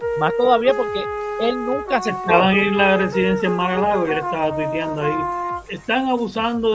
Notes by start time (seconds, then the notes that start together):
0.00 A#4
0.64 G#4
1.87 F#4
2.50 G#4
3.12 A#4
3.45 G#4
3.61 F#4
3.73 G#4
4.07 F#4
4.23 F4
4.37 D#4
5.01 F4